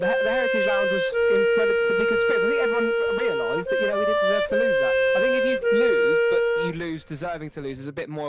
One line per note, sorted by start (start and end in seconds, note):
0.00 1.12 C5
1.12 3.64 A#4
3.65 3.92 C5
3.92 4.48 D5
4.49 5.61 C5
5.62 6.74 A#4